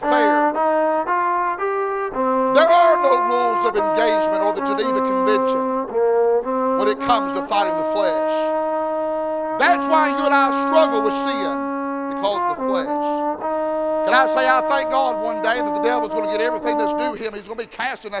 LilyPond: \new Staff \with { instrumentName = "trombone" } { \time 4/4 \tempo 4 = 112 d'4 dis'4 f'4 g'4 | c'4 f'2 dis'4~ | dis'8 cis'8 c'2 ais4 | c'4 cis'4 dis'2~ |
dis'2 cis'2~ | cis'2. f'8 c'8 | d'4 dis'2.~ | dis'4 d'4 dis'4 d'4 | }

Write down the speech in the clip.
fair. There are no rules of engagement or the Geneva Convention when it comes to fighting the flesh. That's why you and I struggle with sin because of the flesh. Can I say, I thank God one day that the devil's going to get everything that's due him. He's going to be cast into